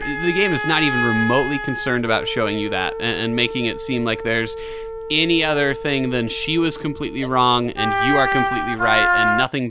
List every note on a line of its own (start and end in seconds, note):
0.00 2.01 G#4
2.01 7.74 A4
7.75 8.76 G4
8.78 9.46 F4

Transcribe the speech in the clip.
the game is not even remotely concerned about showing you that and, and making it seem like there's any other thing than she was completely wrong and you are completely right and nothing